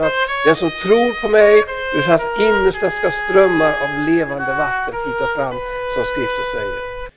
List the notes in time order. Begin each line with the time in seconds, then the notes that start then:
0.01 C5
0.27 C#5
0.54 D#5
1.38 C#5
1.67 C5
2.18 A#4
2.73 G#4
4.37 F#4
4.91 A#4
5.50 B4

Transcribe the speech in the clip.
att den som tror på mig, ur hans innersta ska strömmar av levande vatten flyta fram, som skriften säger.